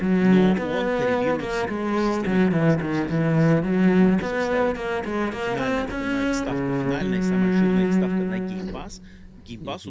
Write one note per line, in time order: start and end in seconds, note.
0.00 0.56 F#3
0.57 1.40 B3
1.40 1.68 A#3
1.68 2.24 G#3
2.26 2.51 F#3
2.51 2.79 E3
2.81 3.09 D#3
3.09 3.62 E3
3.62 4.19 F#3
4.22 4.75 B3
4.75 5.03 A#3
5.05 5.32 G#3
5.32 5.58 A#3
5.58 5.86 C4
5.90 6.46 C#4
6.46 6.99 C#3
6.99 8.67 F#3